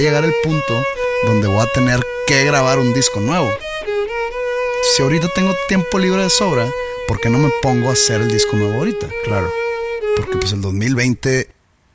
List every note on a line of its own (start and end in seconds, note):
0.00 0.48 A#4
0.49 0.95 C#5
0.95 1.43 B4
1.44 1.91 C#5
1.92 3.34 B4
3.34 3.58 C#5
3.60 3.84 D#5
3.84 4.07 G#4
4.07 4.30 A#4
4.30 5.23 B4
5.23 5.71 C#5
5.71 7.14 B4
7.16 7.64 A#4
7.65 9.08 G#4
9.08 10.00 A#4
10.00 10.24 G#4
10.26 10.50 F#4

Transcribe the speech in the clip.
llegar el punto donde voy a tener que grabar un disco nuevo. Si ahorita tengo tiempo libre de sobra, ¿por qué no me pongo a hacer el disco nuevo ahorita? Claro. Porque pues el 2020